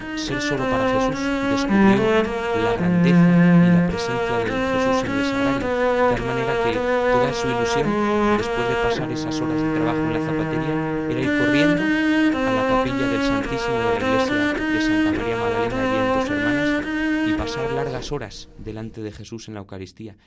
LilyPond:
\new Staff \with { instrumentName = "cello" } { \time 4/4 \tempo 4 = 107 dis'8 d'8 c'4 cis'4 g8 a8 | ais4 f2 ais4 | c'4 cis'4 b4 ais4 | b4 ais4 gis4 ais4 |
dis1 | d'4 dis'4 c'4 cis'4 | ais4 c'8 d'8 dis'4 ais4 | c'4 d'4 dis'4 ais4 | }